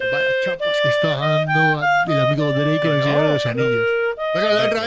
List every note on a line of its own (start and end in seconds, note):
0.00 0.59 C5
0.59 1.19 D5
1.19 1.46 D#5
1.46 1.76 G5
1.80 2.06 F5
2.06 2.36 D#5
2.37 3.55 D5
3.55 4.14 A#4
4.16 4.76 D#5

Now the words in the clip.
Vaya chapas que está dando el amigo Drake con el no, Señor de los no. Anillos. ¿Vas a hablar otra no.